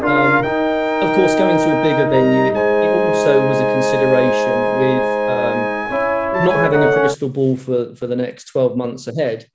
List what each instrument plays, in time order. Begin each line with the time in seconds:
0.00 tuba D4, trombone F4, horn A#4, trumpet F5
0.42 tuba D#4, trombone D#4, trumpet G5
2.11 tuba G3, trumpet A#5
2.51 tuba G#3, horn C5, trumpet G#5
5.88 tuba C#4, trombone E4, horn C#5
6.32 tuba F#3, trumpet A5
6.49 tuba G#3, trumpet G#5
6.71 tuba A3, trombone D#4, trumpet F#5
6.93 trombone C#4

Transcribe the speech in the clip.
Um, of course, going to a bigger venue, it, it also was a consideration with um, not having a crystal ball for, for the next 12 months ahead.